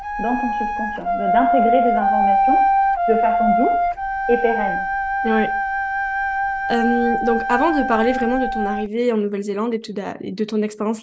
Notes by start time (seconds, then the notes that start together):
0.00 G#5
1.03 F5
1.99 G5
2.96 F5
3.95 G5